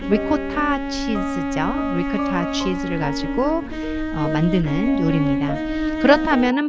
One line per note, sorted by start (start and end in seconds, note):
0.00 3.69 C#4
3.70 4.63 D#4
4.64 5.53 C#4
5.53 6.46 D#4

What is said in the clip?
리코타 치즈죠. 리코타 치즈를 가지고 어, 만드는 요리입니다. 그렇다면은